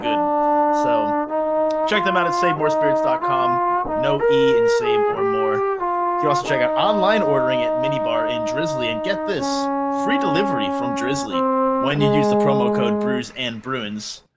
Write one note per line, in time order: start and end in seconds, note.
0.00 1.28 D4
1.28 1.92 D#4
1.92 2.57 F4
2.57 3.21 D#4
3.21 3.85 F4
3.87 4.19 D#4
4.19 4.82 A#4
4.82 5.14 G#4
5.16 5.79 G4
5.79 6.43 F4
6.46 9.36 D#4
9.36 11.29 C#4
11.29 11.93 C4
11.94 13.23 G#3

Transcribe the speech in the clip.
good. So check them out at SaveMoreSpirits.com. No E in save or more. You can also check out online ordering at Minibar and Drizzly. And get this free delivery from Drizzly when you use the promo code Brews and Bruins.